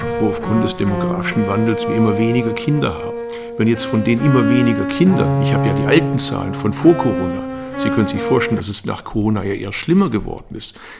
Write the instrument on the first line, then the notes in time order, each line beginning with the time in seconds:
double bass
0.00 A#3
0.44 F#3
0.88 F3
1.31 A#3
3.73 C4
4.18 C#4
5.07 C#3
6.85 C4
7.72 C#4
8.14 A#3